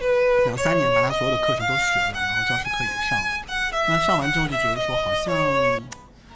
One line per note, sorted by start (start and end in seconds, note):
0.00 0.53 B4
0.57 1.09 C#5
1.09 1.59 D#5
1.59 2.12 F5
2.14 2.64 F#5
2.64 3.43 G#5
3.48 3.72 F#5
3.72 4.21 E5
4.21 4.47 F#5
4.51 4.76 E5
4.76 5.27 D#5
5.27 5.79 C#5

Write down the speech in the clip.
两三年，把他所有的课程都学了，然后教师课也上了。那上完之后就觉得说好像